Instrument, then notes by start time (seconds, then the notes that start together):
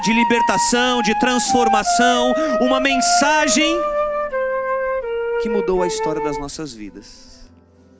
flute
0.00 A#5
0.74 G#5
1.46 G5
1.84 F5
2.13 D#5
2.88 F5
3.22 D#5
3.59 D5
4.31 C5
5.01 A#4
5.76 A4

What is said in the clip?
de libertação, de transformação, uma mensagem que mudou a história das nossas vidas,